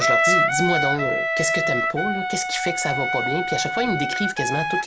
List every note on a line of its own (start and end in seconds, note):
0.00 0.48 E5
0.48 0.97 F#5
0.98 1.95 E5
1.96 4.35 F#5
4.35 4.83 G#5